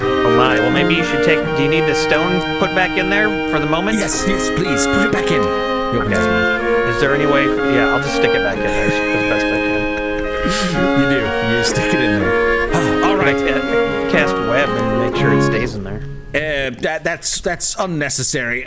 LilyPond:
<<
  \new Staff \with { instrumentName = "oboe" } { \time 4/4 \tempo 4 = 123 dis''4 f''2 g''4~ | g''1~ | g''8 dis''4 f''4 dis''4.~ | dis''8 f''4 cis''4 dis''4 f''8~ |
f''8 g''4 gis''2~ gis''8~ | gis''4 dis''4 f''4 fis''4 | gis''4 cis''4 dis''4 f''4~ | f''4 dis''2 cis''4 | }
  \new Staff \with { instrumentName = "clarinet" } { \time 4/4 g'4 c''8 gis'8 ais'2~ | ais'1~ | ais'8 gis'2.~ gis'8~ | gis'8 c''4 ais'4 gis'4.~ |
gis'8 ais'4 c''2~ c''8~ | c''2 cis''2 | c''4 ais'4 gis'2 | ais'2 gis'8 fis'8 f'4 | }
  \new Staff \with { instrumentName = "cello" } { \time 4/4 dis'2 d'4 dis'4~ | dis'1~ | dis'4. cis'4 c'4.~ | c'8 f'2 dis'4 cis'8~ |
cis'4. dis'2~ dis'8~ | dis'4 gis'2 ais'4 | dis'4 f'4 dis'4 cis'4~ | cis'2 c'4 gis4 | }
  \new Staff \with { instrumentName = "double bass" } { \time 4/4 c'8 ais8 gis8 f8 ais4 dis4~ | dis1~ | dis8 c'4 cis'4 gis4.~ | gis8 a4 ais4 c'4 cis'8~ |
cis'8 ais4 gis2~ gis8~ | gis2 cis'4 ais4 | gis4 ais4 c'4 cis'8 c'8 | ais8 gis8 fis4 gis4 cis4 | }
>>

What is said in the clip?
Oh my. Well, maybe you should take. Do you need the stone put back in there for the moment? Yes, yes, please, put it back in. He opens Okay. his mouth. Is there any way? For, yeah, I'll just stick it back in there as, as best I can. You do. You stick it in there. Oh, all But I, I can cast web and make sure it stays in there. Uh, that that's that's unnecessary.